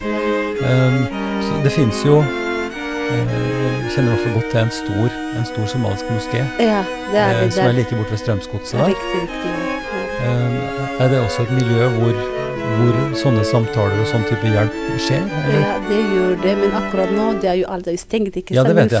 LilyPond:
<<
  \new Staff \with { instrumentName = "violin" } { \time 4/4 \tempo 4 = 110 c''4 f''4 dis''2 | f''4 fis''4 gis''2 | fis''1~ | fis''1 |
ais''4 gis''2 f''4~ | f''4 fis''4 dis''4 e''4 | cis''4 fis''4. g''8 a''4 | g''4 fis''4 e''2 | }
  \new Staff \with { instrumentName = "violin" } { \time 4/4 gis'2 ais'4 gis'8 fis'8 | f'4 ais'4 gis'4 ais'4~ | ais'2 b'2~ | b'1 |
cis''4 dis''8 cis''8 c''4 cis''4~ | cis''2 b'2 | a'1 | b'4 fis'4 b'4 a'8 g'8 | }
  \new Staff \with { instrumentName = "viola" } { \time 4/4 dis'4 cis'2 c'4~ | c'4 d'4 dis'4 f'4 | dis'1~ | dis'1 |
fis'8 f'8 dis'4 gis'2~ | gis'4 fis'2 e'4~ | e'4 d'2 e'4 | d'2. cis'4 | }
  \new Staff \with { instrumentName = "cello" } { \time 4/4 gis4 cis'4 g4 gis4 | a4 ais4 c'4 d'4 | dis'2 b2~ | b1 |
ais4 c'4 ais8 gis8 cis'4~ | cis'8 b8 ais4 b8 a8 gis4 | a4 d4 d'4 cis'4 | b4 a4 g4 a4 | }
>>